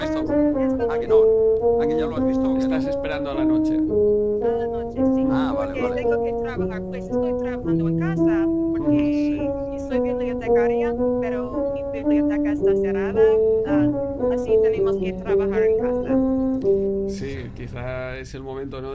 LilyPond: \new Staff \with { instrumentName = "tuba" } { \time 4/4 \tempo 4 = 112 dis'8 d'8 c'8 ais8 a4 ais4 | c'4~ c'16 cis'4 dis'4 gis8.~ | gis16 ais4 c'4 cis'8 b8 ais8.~ | ais16 fis4 b4 e4 e'8.~ |
e'8 d'4 cis'4 b4 ais8~ | ais8 b4 cis'4 d'4 g8~ | g8 a4 d'8 cis'8 b8 a8 g8 | fis8 g8 a8 b8 c'4 g4 | }